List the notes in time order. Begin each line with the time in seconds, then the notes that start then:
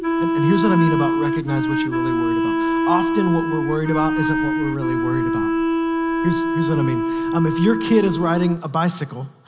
0.00 E4
1.43 D#4
1.89 E4
3.81 D#4
4.77 E4